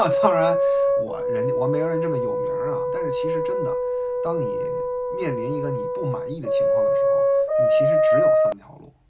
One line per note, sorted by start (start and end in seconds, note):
0.00 1.07 C#5
1.07 6.42 B4
6.43 7.48 C#5
7.48 8.52 D#5